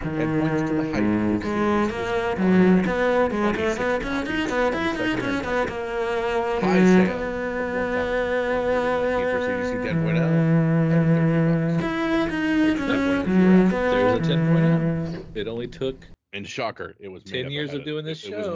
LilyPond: \new Staff \with { instrumentName = "cello" } { \time 4/4 \tempo 4 = 127 dis2 gis,4 gis4 | ais4 fis4 b4 gis8 a8 | b8 cis'8 dis'8 b8 e'8 dis'8 cis'8 b8 | ais2 fis4 b4~ |
b1~ | b4 e2.~ | e4 e'4 dis'4 cis'4 | fis4 b4 e2 | }